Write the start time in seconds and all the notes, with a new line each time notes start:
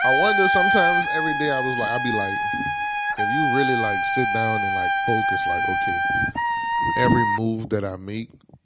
0.00 G5
1.03 G#5
3.16 G5
6.34 A#5